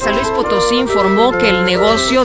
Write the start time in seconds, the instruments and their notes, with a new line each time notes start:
0.00 tuba C4, trombone E4, horn G4, trumpet C5
0.22 horn A4
0.42 tuba A#3, trombone F4, horn A#4, trumpet D5
0.85 tuba G3, trombone G4, trumpet E5
1.28 tuba F3, trombone A4, horn C5, trumpet F5
1.72 tuba G3, trombone A#4, horn D5, trumpet E5
1.94 tuba C4, trombone G4, horn C5
2.06 horn A#4